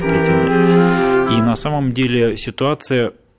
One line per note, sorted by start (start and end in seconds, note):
0.00 0.49 E3
0.00 0.23 C#4
0.00 0.75 G4
0.00 0.49 A#4
0.23 1.48 C4
0.49 0.97 F3
0.49 0.95 G#4
0.75 1.25 F4
0.95 1.47 C3
0.95 1.45 G4
1.25 1.50 E4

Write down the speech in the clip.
вплетены. И на самом деле ситуация